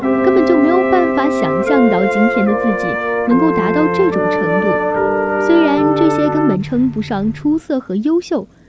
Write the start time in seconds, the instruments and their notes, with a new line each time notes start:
0.00 tuba C4, trombone G4, horn C5, trumpet E5
1.63 tuba A3, trombone F4, trumpet F5
2.46 tuba A#3, trumpet D5
2.92 horn A#4
3.28 tuba F3, horn A4, trumpet C5
4.11 tuba F#3, trombone D4, trumpet D5
4.95 tuba G3, trumpet A#4
5.35 horn G4
5.76 tuba D3, trumpet A4
6.19 horn F#4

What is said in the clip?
根本就没有办法想象到今天的自己能够达到这种程度。虽然这些根本称不上出色和优秀。